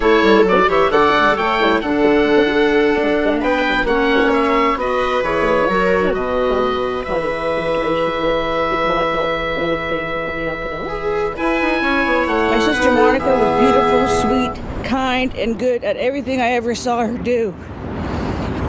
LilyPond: <<
  \new Staff \with { instrumentName = "oboe" } { \time 4/4 \tempo 4 = 132 cis''4 d''8 e''8 fis''4 g''4 | fis''2.~ fis''8 g''8~ | g''8 fis''4 e''4 dis''4 cis''8~ | cis''4. dis''2 e''8~ |
e''1~ | e''1~ | e''4 gis''2 fis''4~ | fis''4 e''2. | }
  \new Staff \with { instrumentName = "viola" } { \time 4/4 a'4. cis''8 d''4 cis''4 | a'2.~ a'8 b'8~ | b'8 cis''2 b'4.~ | b'8 ais'4 b'2~ b'8~ |
b'1~ | b'1 | gis'4 b'4 cis''2 | b'8 a'8 gis'2. | }
  \new Staff \with { instrumentName = "clarinet" } { \time 4/4 e'4 fis'8 g'8 a'4. e'8 | d'1~ | d'8 cis'2 fis'4 gis'8~ | gis'8 fis'2. gis'8~ |
gis'1~ | gis'1~ | gis'4 e'2. | dis'4 b2. | }
  \new Staff \with { instrumentName = "bassoon" } { \time 4/4 a8 g8 fis8 e8 d4 a4 | d2~ d8 d'4 b8~ | b8 ais2 b4 e8~ | e8 fis4 b,2 e8~ |
e1~ | e1~ | e4 e'8 dis'8 cis'8 b8 a4 | b4 e2. | }
>>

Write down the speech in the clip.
But then he said something really strange. He said, if we don't come back, come look for us. So he must have had some kind of indication that it might not all have been on the up and up. My sister Monica was beautiful, sweet, kind, and good at everything I ever saw her do.